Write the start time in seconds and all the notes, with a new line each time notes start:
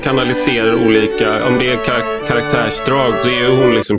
0.00 B3 D4 B4 G5
0.57 C#4 E4 A4
1.09 D4 F#4 F#5
1.37 G4 B4
1.64 A3 A4 C#5 E5
2.20 D3 D5 F#5
2.72 A3 C#5 E5
3.04 G4
3.29 B3 F#4 D5
3.56 D4 B4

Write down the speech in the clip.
kanaliserar olika, om det är kar karaktärsdrag så är ju hon liksom